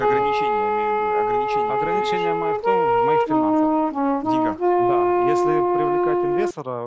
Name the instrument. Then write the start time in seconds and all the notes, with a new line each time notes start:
saxophone
0.00 G#4
2.63 A#4
3.26 D#4
3.91 C#4
4.22 D#4
4.56 F4